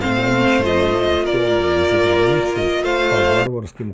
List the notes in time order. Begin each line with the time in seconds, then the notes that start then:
0.00 A3 C4 C5 F5
0.62 F4 D#5
1.24 A#3 A#4 D5
2.55 D#5
2.82 A3 C5 F5